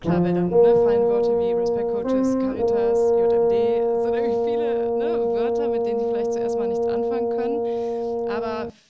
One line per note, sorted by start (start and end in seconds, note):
0.04 0.50 F3
0.50 2.04 A#3
2.04 2.55 C4
2.58 8.70 A#3